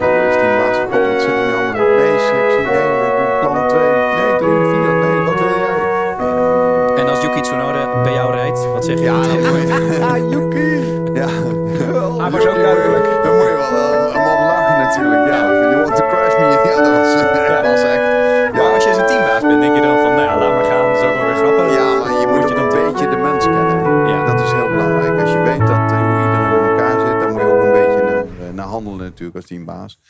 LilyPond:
<<
  \new Staff \with { instrumentName = "trumpet" } { \time 4/4 \tempo 4 = 68 b'4 fis''4 e''2 | dis''4 cis''2 dis''4~ | dis''4. e''2~ e''8~ | e''1 |
a''4 fis''4 e''4 fis''4 | gis''4 a''8 g''8 fis''4 e''4~ | e''4 d''4 cis''4 b'4~ | b'4 a'2 b'4 | }
  \new Staff \with { instrumentName = "horn" } { \time 4/4 fis'2 b'4 cis''4 | b'2 ais'4 b'4~ | b'1~ | b'2 cis''4. d''8 |
e''4 d''4 cis''4 d''4~ | d''4 cis''4 a'4 b'4 | a'8 g'8 fis'8 gis'8 a'2 | gis'4 e'2. | }
  \new Staff \with { instrumentName = "trombone" } { \time 4/4 dis'4 cis'4 gis'4 fis'4~ | fis'4 gis'4 fis'2~ | fis'2 gis'2~ | gis'2 a'2 |
e'4 fis'8 g'8 a'2 | b'4 e'4 d'2 | cis'4 d'8 e'8 fis'2 | e'8 d'8 cis'2 b4 | }
  \new Staff \with { instrumentName = "tuba" } { \time 4/4 b4 ais4 gis4 ais4 | b4 e4 fis4 b4~ | b4 b,4 e2~ | e2 a8 gis8 a8 b8 |
cis'4 d'4 a4 d'8 cis'8 | b4 a4 d'4 gis4 | a4 b4 fis8 e8 d8 b,8 | e4 a,4 a4 gis4 | }
>>